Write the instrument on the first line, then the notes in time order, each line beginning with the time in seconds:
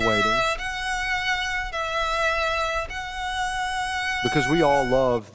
violin
0.00 E5
0.58 F#5
1.72 E5
2.89 F#5